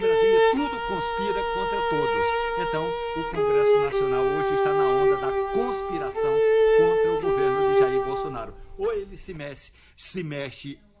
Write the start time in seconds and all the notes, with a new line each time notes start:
0.00 A4
0.56 A#4
3.34 G#4
3.91 G4
6.13 A4
7.22 G4